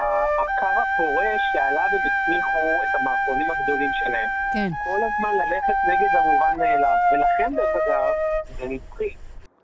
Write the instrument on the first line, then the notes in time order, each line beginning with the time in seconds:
flute
0.00 D5
0.47 G5
4.70 G#5
5.61 G5
6.56 F5
7.52 D#5